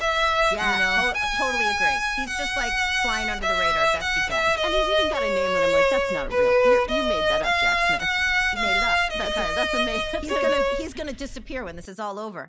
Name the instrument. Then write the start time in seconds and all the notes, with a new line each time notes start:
violin
0.00 E5
0.57 F#5
1.14 G#5
2.26 F#5
3.42 E5
4.01 F#5
4.30 E5
4.57 D#5
5.13 C#5
6.30 B4
6.88 D#5
7.43 F5
7.99 F#5
8.55 F5
9.09 D#5
10.28 C#5